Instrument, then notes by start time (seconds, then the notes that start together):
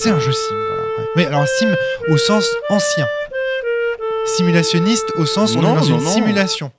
clarinet
0.00 A4
1.33 C5
1.99 A#4
2.61 D5
3.30 C5
3.63 A#4
3.98 A4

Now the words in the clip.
C'est un jeu sim, voilà. ouais. Mais alors sim au sens ancien. Simulationniste au sens où on Non, est dans non, une non. simulation.